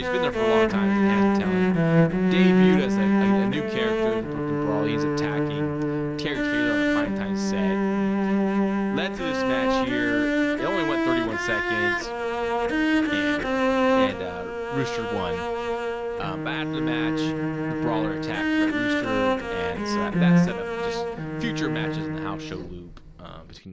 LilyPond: \new Staff \with { instrumentName = "cello" } { \time 4/4 \tempo 4 = 85 b8 a8 g4 fis8 e8 fis4 | g4 a4 d2~ | d4 d'4 g2~ | g4 c'4 d'4 e'4 |
f'4 ais4 dis'8 d'8 c'4 | ais2. dis4~ | dis2 dis'8 d'8 c'8 ais8 | gis8 f8 ais4 dis2 | }